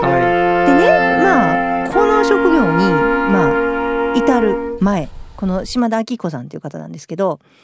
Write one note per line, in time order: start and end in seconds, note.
0.00 1.90 F3
0.00 0.96 F4
0.00 1.91 A4
0.00 1.89 F5
0.96 1.91 C4
1.89 4.79 A#3
1.89 4.77 C#4
1.89 4.77 F4
1.89 4.75 A#4